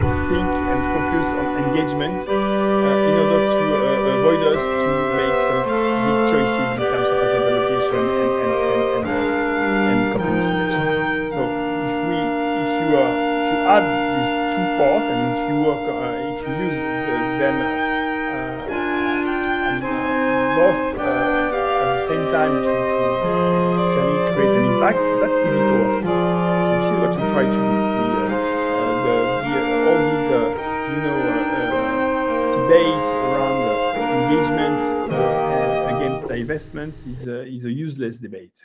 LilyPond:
<<
  \new Staff \with { instrumentName = "violin" } { \time 4/4 \tempo 4 = 53 b'2 d''2 | e''4 f''4 d''4 dis''4 | f''4 g''4 f''2~ | f''2~ f''8 g''4.~ |
g''8 gis''8 g''8 gis''4 g''8 f''8 dis''8~ | dis''4 d''4 c''4 d''4 | dis''4 f''2 g''4~ | g''4 f''2 dis''4 | }
  \new Staff \with { instrumentName = "saxophone" } { \time 4/4 fis'2 b'2 | c''2 d''4 c''4 | ais'1~ | ais'1~ |
ais'4. c''4 d''4. | c''4. b'8 c''8 ais'8 gis'4 | ais'4 c''4 ais'2 | c''2 ais'8 gis'8 g'4 | }
  \new Staff \with { instrumentName = "clarinet" } { \time 4/4 d'2 g'2~ | g'4 a'4 g'2 | d'4 dis'4 d'2~ | d'2~ d'8 dis'4.~ |
dis'8 f'4 dis'4 d'8 g'4~ | g'8 gis'4 g'16 f'16 dis'4 f'4 | dis'2 d'4 dis'4~ | dis'2 d'4 ais4 | }
  \new Staff \with { instrumentName = "double bass" } { \time 4/4 b2 g2 | c'8 b8 a4 b4 c'8 ais8 | gis8 g8 f8 dis8 ais2~ | ais2~ ais8 dis'4.~ |
dis'8 d'4 c'4 b4 c'8~ | c'8 f4 g8 gis8 g8 f4 | g4 gis4 ais4 dis'8 d'8 | c'8 ais8 gis4 ais4 dis4 | }
>>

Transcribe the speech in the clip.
think and focus on engagement uh, in order to uh, avoid us to make some big choices in terms of asset allocation and and and and, uh, and company selection. So if we if you are if you add these two parts, I mean if you work uh, if you use the, them, uh, I mean uh, both at the same time to, to, to clearly create an impact, that could be powerful. So this is what we try to do. We uh, uh, the, the uh, all these uh, you know uh, uh, debate around engagement against divestment is is a useless debate.